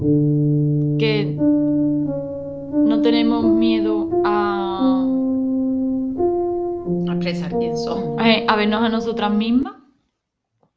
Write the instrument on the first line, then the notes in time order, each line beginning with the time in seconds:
tuba
0.00 D3
1.37 D4
2.05 C#4
2.71 D4
3.41 E4
4.11 F4
4.78 C4
6.18 F4
6.85 F3
7.50 A#3